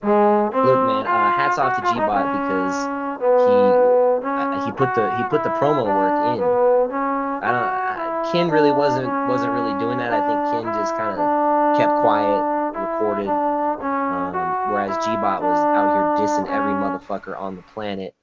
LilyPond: \new Staff \with { instrumentName = "trombone" } { \time 4/4 \tempo 4 = 113 gis4 c'4 f'4 fis'8 f'16 dis'16 | cis'2 b2 | cis'4 fis'4 e'4 d'4 | b4 cis'4 fis'4 e'4 |
d'4 cis'2 d'4 | e'4 d'2. | e'4 d'4 cis'4 fis'4 | e'4 d'2 cis'4 | }